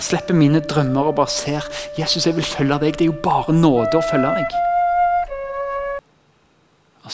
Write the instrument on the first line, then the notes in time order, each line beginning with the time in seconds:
flute
0.00 D5
3.75 E5
4.50 F5
5.28 C#5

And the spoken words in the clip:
Slipper mine drømmer og bare ser Jesus, jeg vil følge deg. Det er jo bare nåde å følge deg. Og